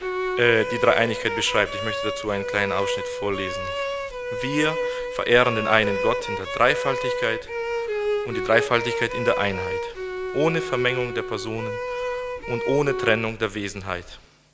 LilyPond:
\new Staff \with { instrumentName = "violin" } { \time 4/4 \tempo 4 = 145 fis'4 b'2 ais'8 b'8 | cis''4. b'2~ b'8 | cis''2 b'2~ | b'4 cis''4 b'4 ais'8 cis''8 |
b'2 ais'4 gis'4 | fis'8 gis'8 ais'4 b'4 ais'4 | fis'1 | b'2 ais'4 fis'4 | }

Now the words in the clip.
äh, die Dreieinigkeit beschreibt. Ich möchte dazu einen kleinen Ausschnitt vorlesen. Wir verehren den einen Gott in der Dreifaltigkeit und die Dreifaltigkeit in der Einheit, ohne Vermengung der Personen und ohne Trennung der Wesenheit.